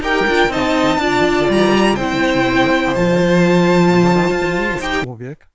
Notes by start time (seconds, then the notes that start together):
0.00 D#4 G4 A#4 G5
0.27 D4 F4
0.48 C4 D#4 D#5 A5
0.97 D4 F4 D5
1.48 G3 A#5
1.95 C4 E4 C5 G5
2.95 F3 F4 A5
4.30 F4
4.80 D#4 G4 G5